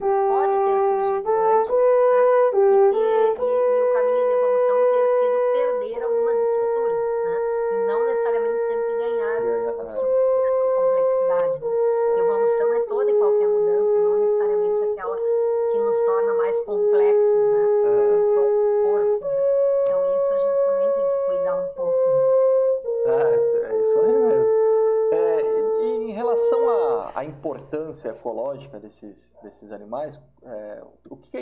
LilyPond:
\new Staff \with { instrumentName = "horn" } { \time 4/4 \tempo 4 = 71 g'4. a'8 b'4 g'8 a'8 | b'2. ais'4~ | ais'2.~ ais'8. c''16~ | c''4.~ c''16 ais'4. gis'8.~ |
gis'4.~ gis'16 ais'2 gis'16~ | gis'2~ gis'8. cis''4~ cis''16~ | cis''4.~ cis''16 c''4~ c''16 ais'4 | a'2. ais'4 | }